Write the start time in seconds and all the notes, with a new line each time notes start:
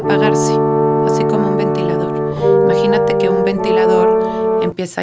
0.00 D3 A3 F#4 D5
2.36 G3 A#3 G4
3.52 F#3 A3 A4